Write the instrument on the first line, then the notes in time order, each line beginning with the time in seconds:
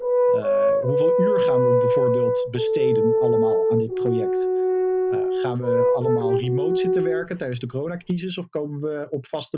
horn
0.00 B4
0.41 C#5
0.82 B4
2.55 A4
3.88 F#4
5.61 B4
6.01 A4
6.20 G4
6.42 F#4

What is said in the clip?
uh, hoeveel uur gaan we bijvoorbeeld besteden allemaal aan dit project? Uh, gaan we allemaal remote zitten werken tijdens de coronacrisis of komen we op vaste